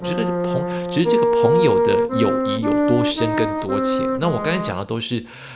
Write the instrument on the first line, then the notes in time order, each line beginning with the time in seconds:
bassoon
0.00 F3
1.03 A#3
2.07 C4
2.61 D4
3.15 D#4
3.67 C4
4.21 G#3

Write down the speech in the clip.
这个朋，只是这个朋友的友谊有多深跟多浅。那我刚才讲的都是。